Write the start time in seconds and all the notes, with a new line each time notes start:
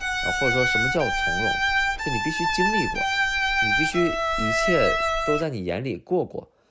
0.00 F#5
0.99 G5
1.98 A5
2.95 G5
3.93 E5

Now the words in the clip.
啊？或者说什么叫从容？就你必须经历过，你必须一切都在你眼里过过。